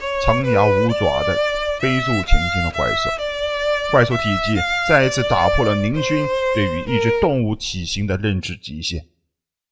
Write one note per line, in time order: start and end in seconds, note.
0.00 0.43 C#5
0.43 0.89 B4
0.89 1.79 D5
1.79 2.25 E5
2.26 2.72 F5
2.73 3.18 E5
3.18 4.09 D5
4.10 4.55 E5
4.55 4.99 F5
4.99 5.91 D5
5.95 6.86 C5
6.86 7.32 A#4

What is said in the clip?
长牙无爪的飞速前进的怪兽。怪兽体积再一次打破了宁勋对于一只动物体型的认知极限。